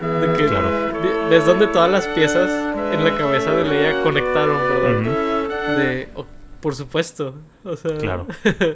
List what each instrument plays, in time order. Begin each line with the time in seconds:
0.00 cello E3, horn B3, clarinet G#4, oboe E5
0.42 cello G#3, horn E4, clarinet B4
0.91 cello A3, clarinet A4, oboe C#5
1.82 cello D4, horn D4, oboe F#5
2.73 cello G#3, clarinet B4, oboe E5
3.20 cello A3, horn C#4, clarinet A4
3.46 clarinet G4
3.65 cello A#3, clarinet F#4, oboe F#5
4.12 horn B3, cello B3, oboe D5
4.57 horn F#4, clarinet B4
5.02 cello C#4, horn E4, clarinet A4, oboe E5
5.48 horn D4, cello D4, oboe F#5